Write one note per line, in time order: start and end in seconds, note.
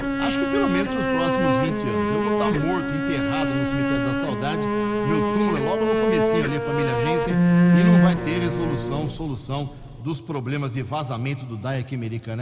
0.00 0.85 C#4
0.85 1.68 C4
1.68 2.54 G#3
2.57 4.27 C#4
4.27 5.56 G#3
5.58 6.44 A3
6.46 7.29 A#3
7.29 8.15 F3
8.16 9.02 A#2